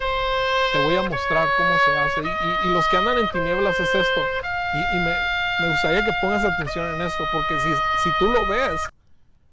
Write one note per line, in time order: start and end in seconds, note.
0.00 1.09 C5
1.11 2.22 C#5
2.23 3.33 D#5
3.33 4.42 C5
4.42 6.65 F5
6.66 8.88 D#5